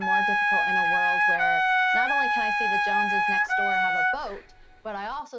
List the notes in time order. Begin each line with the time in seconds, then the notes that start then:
0.00 G#5
1.39 F#5
2.07 G#5
3.48 F#5